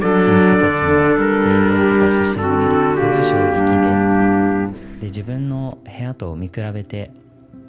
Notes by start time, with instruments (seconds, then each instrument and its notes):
0.00 cello F#3, clarinet D4 A4, trumpet D5
0.59 cello D3
1.16 cello G3, trumpet A#4
1.77 clarinet G4
2.36 cello D3, clarinet C4 F#4, trumpet A4
2.96 clarinet A#3, trumpet G4
3.55 cello G2, clarinet D4